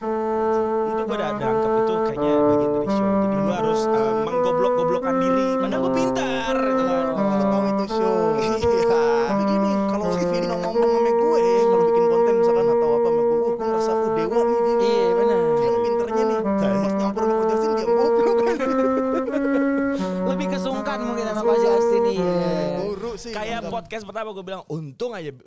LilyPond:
\new Staff \with { instrumentName = "bassoon" } { \time 4/4 \tempo 4 = 84 a4. gis8 a4 d4 | g4 a4 b4 c'4 | c4 c'4 g4 a4 | ais4 g4 f4 ais4~ |
ais2. a4 | ais2~ ais8 a8 g4 | a4 ais4 c'4 cis'4 | fis4 gis4 ais4 f4 | }